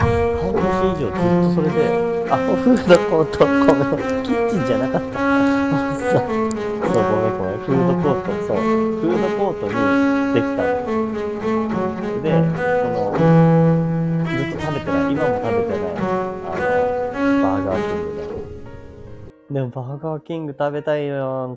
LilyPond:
\new Staff \with { instrumentName = "double bass" } { \time 4/4 \tempo 4 = 105 ais4 fis4 f4 ais4 | c'4 gis4 cis'4 c'8 ais8 | c'4 cis'4. b8 a8 gis8 | fis4. f8 fis8 gis8 a4 |
gis4 cis'4. b8 a8 gis8 | a8 fis8 gis8 e8 b4 e4~ | e4 e'8 dis'8 cis'8 b8 ais8 gis8 | fis4 b4 cis'4 gis4 | }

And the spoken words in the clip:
半年以上ずっとそれで、あ、フードコート、ごめん。キッチンじゃなかった。もうさん、そう、ごめんごめん。フードコート、そう。フードコートにできたのよ。で、その、ずっと食べてない。今も食べてないの。あの、バーガーキングね。でもバーガーキング食べたいよ。